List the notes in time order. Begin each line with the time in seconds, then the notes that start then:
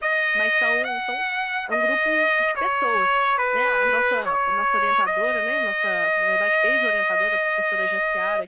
0.01 D#5
0.84 F#5
1.70 D#5
2.55 C#5
3.38 B4
4.24 C#5
5.06 D#5